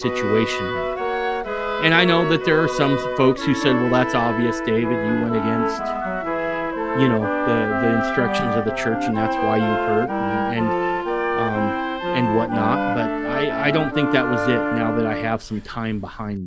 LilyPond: <<
  \new Staff \with { instrumentName = "flute" } { \time 4/4 \tempo 4 = 125 dis''4. e''8 fis''4 e''4~ | e''4 dis''2 cis''4 | b'2. a'4 | e''2 c''4 d''4 |
e''4 d''4 e''8 f''8 g''4 | f''4 g''4 a''4 g''4~ | g''4 a''4 g''8 f''8 e''8 d''8 | e''4 d''2. | }
  \new Staff \with { instrumentName = "oboe" } { \time 4/4 b'2 cis''4 b'4 | cis''4 b'2 a'4~ | a'2 gis'4 e'4~ | e'8 fis'8 gis'4 a'4 g'4~ |
g'2. c''4~ | c''4 ais'4 a'4 d''4 | c''2 b'4 a'4~ | a'8 g'8 f'2. | }
  \new Staff \with { instrumentName = "clarinet" } { \time 4/4 fis'2. gis'4 | fis'2. e'4~ | e'2~ e'8 d'8 cis'4 | b4 e'2 d'4 |
c'4 b4 c'8 d'8 e'4 | f'4 e'4 f'2 | e'4 f'8 e'8 d'2 | cis'4 d'2. | }
  \new Staff \with { instrumentName = "bassoon" } { \time 4/4 b,4 b4 ais4 gis4 | ais4 b2 cis'8 d'8 | e'2 e4 a4 | gis8 fis8 e4 a4 b4 |
c'4 g4 c4 c'8 b8 | a4 g4 f4 ais4 | c'4 f4 g4 a4 | a,4 d2. | }
>>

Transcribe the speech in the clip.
situation now. And I know that there are some folks who said, well, that's obvious, David. You went against, you know, the the instructions of the church, and that's why you hurt and and um and whatnot. But I I don't think that was it. Now that I have some time behind